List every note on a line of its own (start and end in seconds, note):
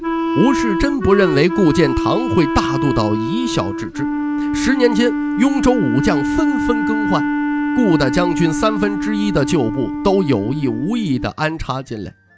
0.00 0.97 E4
0.97 1.45 F#4
1.45 3.91 E4
3.92 11.29 D4